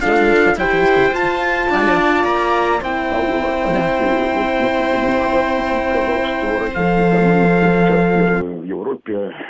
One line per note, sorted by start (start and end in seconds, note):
0.00 0.55 D4
0.00 0.58 F4
0.00 0.57 A4
0.00 0.56 F5
0.55 1.11 E4
0.55 1.14 G4
0.55 1.69 C5
0.55 1.14 G5
1.12 1.68 F4
1.12 2.81 F4
1.12 2.24 A5
1.69 2.24 D4
1.69 2.80 D5
2.24 2.80 A#3
2.24 2.80 A#5
2.80 6.74 C4
2.80 6.74 E4
2.80 8.41 C5
2.80 6.74 G5
6.74 8.42 F3
6.74 8.42 A4
6.74 8.42 F5